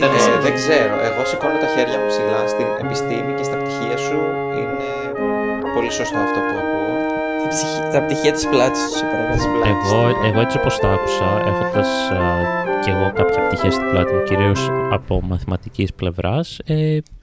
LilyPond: <<
  \new Staff \with { instrumentName = "trumpet" } { \time 4/4 \tempo 4 = 128 cis''4 dis''4 f''4 g''4 | gis''2 f''2~ | f''2. dis''4 | ais''4 gis''4 g''2~ |
g''2 gis''4 g''4 | ais''2 g''4 a''4~ | a''4 g''4 a''4 g''4 | f''4 e''4 d''4 c''4 | }
  \new Staff \with { instrumentName = "horn" } { \time 4/4 gis'2 cis''8 c''8 ais'4 | c''2 gis'2~ | gis'1~ | gis'4 ais'2.~ |
ais'1~ | ais'4 d''4 c''2~ | c''2.~ c''8 b'8 | a'4 g'8 c''4 b'8 g'4 | }
  \new Staff \with { instrumentName = "trombone" } { \time 4/4 f'4 gis'2 dis'4~ | dis'2 cis'2~ | cis'2. gis4 | cis'8 dis'8 f'4 dis'2~ |
dis'2 f'4 dis'4 | f'2 e'4 f'4~ | f'4 e'4 f'8 e'8 d'4 | c'8 d'8 e'16 f'16 g'4 d'8 e'4 | }
  \new Staff \with { instrumentName = "tuba" } { \time 4/4 cis'4 c'4 cis'4 dis'4 | gis2 cis2~ | cis2 cis'4 c'4 | cis'4 d'4 dis'2 |
dis4 dis'4 d'4 dis'4 | d'4 g4 c'8 ais8 a8 g8 | f4 c'4 f4 g4 | a8 b8 c'4 g4 c4 | }
>>